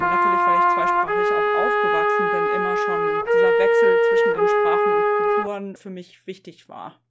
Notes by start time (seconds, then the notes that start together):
0.00 F4
1.07 G#4
3.26 A#4
4.37 G#4